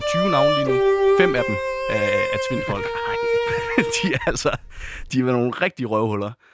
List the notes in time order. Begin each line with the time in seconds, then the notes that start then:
0.00 D5
0.67 G4
1.36 C5
2.75 A#4